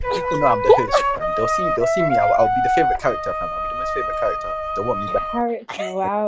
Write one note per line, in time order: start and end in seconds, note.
0.02 0.87 B4
0.87 1.17 C#5
1.19 1.79 D#5
1.79 2.09 E5
2.09 2.37 F5
2.37 2.97 F#5
3.01 5.41 D#5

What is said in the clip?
People know I'm the host, fam. They'll see, they'll see me. I'll, I'll be the favorite character, fam. I'll be the most favorite character. They want me back. Character, wow.